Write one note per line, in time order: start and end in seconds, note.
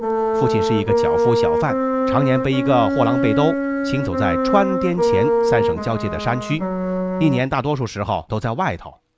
0.00 0.82 A3
0.86 1.65 A#3
1.65 2.47 C4
2.51 4.10 C#4
4.10 4.92 C4
4.96 5.74 A#3
5.74 6.56 G#3
6.59 7.40 F#3